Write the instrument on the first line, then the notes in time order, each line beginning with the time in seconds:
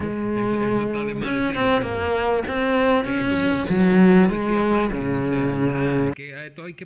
cello
0.00 G#3
1.24 C#4
1.54 C4
1.82 A#3
2.47 C4
3.04 C#4
3.68 F#3
4.29 G#3
4.92 C#3